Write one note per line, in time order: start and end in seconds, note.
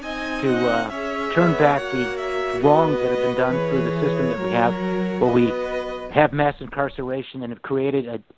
0.00 0.88 C4
0.00 0.87 D#4
0.00 0.89 D#5
0.00 0.45 G#5
0.45 0.89 F#5
0.88 1.32 C#4
0.88 1.76 G#4
0.88 2.64 C#5
0.88 1.76 E5
1.33 1.73 B3
1.73 2.60 A#3
1.73 3.48 F#4
1.73 2.17 F#5
2.17 2.60 E5
2.61 3.49 B3
2.61 4.35 B4
2.61 3.48 D#5
3.48 4.36 E3
3.48 4.35 G#4
3.48 5.24 C#5
4.35 5.23 F#3
4.35 6.11 F#4
4.35 5.22 A#4
5.24 6.11 B3
5.24 6.11 B4
5.24 6.11 D#5